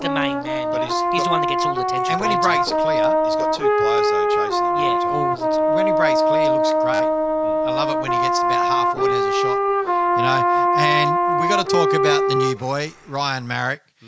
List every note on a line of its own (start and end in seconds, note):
0.00 0.44 C#4
0.44 0.88 D#4
0.88 1.75 F4
1.75 2.19 F#4
2.22 2.67 F4
2.69 3.59 D#4
3.60 4.49 G#4
4.49 5.39 F4
5.39 8.06 D#4
8.06 8.96 F4
8.98 9.85 G4
9.85 11.65 F4
11.66 12.55 G4